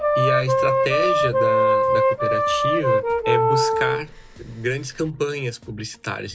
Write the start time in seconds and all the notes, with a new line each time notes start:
0.00 D5
0.46 C5
0.88 D5
1.31 C5
2.17 D5
2.81 C5
3.01 A#4
3.21 A4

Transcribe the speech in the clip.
E a estratégia da, da cooperativa é buscar grandes campanhas publicitárias.